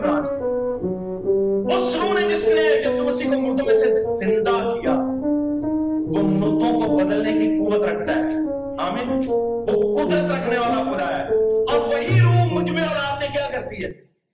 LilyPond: \new Staff \with { instrumentName = "tuba" } { \time 4/4 \tempo 4 = 149 d'8 cis'8 b4 fis4 g4 | b4 gis4 a4 b4 | c'4 a4 ais8 a8 g8 ais8 | c'4 d'4 dis'4 dis4 |
dis'4 d'4 dis'4 gis4 | dis'4 cis'4. c'8 ais4 | gis4 f4 ais8 c'8 cis'4 | a4 ais4 ais,4 f4 | }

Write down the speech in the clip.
not اس روح نے جس نے یسو مسیح کو مردوں میں سے زندہ کیا، وہ مردوں کو بدلنے کی قوت رکھتا ہے۔ آمین۔ وہ قدرت رکھنے والا خدا ہے۔ اور وہی روح مجھ میں اور آپ نے کیا کرتی ہے؟